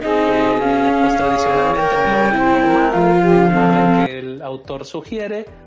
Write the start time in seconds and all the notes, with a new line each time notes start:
0.00 C4 D#4 G#4 D#5
0.57 C#4 F5
1.17 G#4 C#5
1.47 C4
1.75 A#3 A#4 G5
2.05 G3
2.31 C4 E4 C5
2.62 A#4
2.91 F3 F4 F5
3.20 G4
3.50 C4 A4